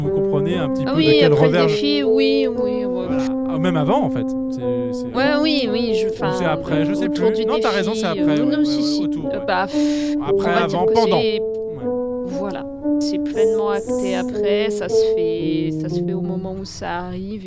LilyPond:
\new Staff \with { instrumentName = "tuba" } { \time 4/4 \tempo 4 = 117 g4 c'4 a4 gis4 | a4 b4 c'2~ | c'4 b4 c'4 b8 a8 | b8 cis'8 d'4 a2 |
d'2 cis'4 d'4 | g4 a2 b4 | cis'4 d'4 a4 b4 | gis4 a4 dis4 f4 | }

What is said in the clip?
vous comprenez un petit Ah peu oui, de quel après revers. le je- défi, oui, oui. ouais. Voilà. Ah, Même avant, en fait. C'est, c'est Ouais, oui, oui. Je, c'est après, de- je sais plus. Du Non, t'as raison, c'est défi, après, euh, ouais, non, ouais, si, ouais, si. autour, Euh, bah, pff, Après, avant, pendant. Voilà. C'est pleinement acté après. Ça se fait, ça se fait au moment où ça arrive.